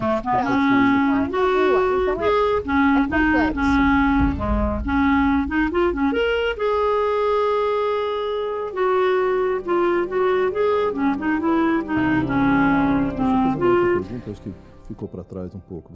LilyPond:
\new Staff \with { instrumentName = "clarinet" } { \time 4/4 \tempo 4 = 137 a8 b8 cis'2 fis'4~ | fis'4 gis'4 cis'4 dis'4 | cis'2 gis4 cis'4~ | cis'8 dis'8 f'8 cis'8 ais'4 gis'4~ |
gis'1 | fis'2 f'4 fis'4 | gis'4 cis'8 dis'8 e'4 dis'4 | cis'2 c'4 f'4 | }